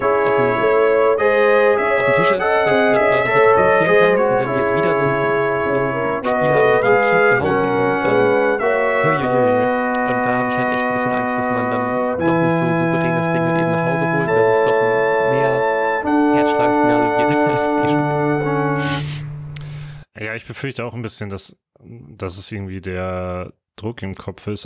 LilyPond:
<<
  \new Staff \with { instrumentName = "trumpet" } { \time 4/4 \tempo 4 = 101 cis''2 dis''4 e''4 | fis''4 e''4 dis''4 cis''4~ | cis''2~ cis''8 dis''4 f''8~ | f''8 fis''2 e''4 dis''8~ |
dis''1~ | dis''8 gis''2.~ gis''8 | a''2. fis''4~ | fis''1 | }
  \new Staff \with { instrumentName = "horn" } { \time 4/4 gis'4 cis''4 c''4 cis''4 | dis''4. cis''4 c''4 gis'8~ | gis'2 ais'8 b'4.~ | b'8 ais'4 b'4 cis''4 b'8~ |
b'1~ | b'1 | cis''2. a'4~ | a'1 | }
  \new Staff \with { instrumentName = "trombone" } { \time 4/4 e'2 gis'2 | a'8 gis'4 a'4 gis'8 fis'8 e'8~ | e'2~ e'8 fis'4 gis'8~ | gis'8 cis'2 fis'4.~ |
fis'1~ | fis'8 e'2.~ e'8~ | e'2. d'4~ | d'2. cis'4 | }
  \new Staff \with { instrumentName = "tuba" } { \time 4/4 cis'4 a4 gis4 cis'4~ | cis'8 c'8 cis'8 a8 fis8 gis4 cis'8~ | cis'8 cis4 cis'4 b8 a8 gis8~ | gis8 fis4 gis4 ais4 b8~ |
b1~ | b8 e2.~ e8 | a2. d'4~ | d'2 d2 | }
>>